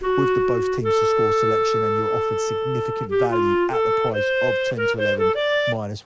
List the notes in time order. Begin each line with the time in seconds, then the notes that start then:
0.01 F#4
0.82 A4
3.09 G4
3.29 F4
3.70 A4
4.12 C5
4.76 A#4
4.98 C5
5.18 A4
5.35 D5